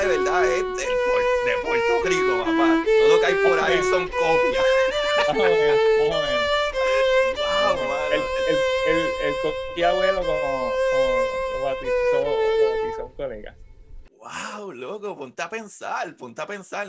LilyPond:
\new Staff \with { instrumentName = "violin" } { \time 4/4 \tempo 4 = 147 fis'2 b'2 | ais'4 fis'4 e'4 a'4 | g'4 fis'4 b'4 c''4 | d''4 a'2 d''4~ |
d''8 c''4. d''4 c''4~ | c''1 | d''4 c''2.~ | c''4 b'4 a'2 | }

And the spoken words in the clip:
de verdad, es el de Puerto Rico, papá. Todo lo que hay por ahí son copias. Más o menos, más o menos. Wow, mano. El, el, el, coquí abuelo, como, como, lo, bautizó, lo bautizó un colega. Wow, loco, ponte a pensar, ponte a pensar.